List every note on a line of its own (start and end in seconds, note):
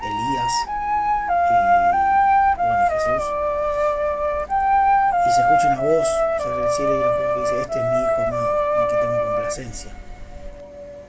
0.00 0.64 A#5
0.66 1.28 G#5
1.28 1.91 F5
1.91 2.55 G5
2.57 2.89 F5
2.89 3.18 D#5
3.18 4.46 D5
4.48 5.11 G5
5.11 5.75 F5
5.75 6.39 E5
6.39 7.66 D5
7.67 8.31 E5
8.31 9.58 D5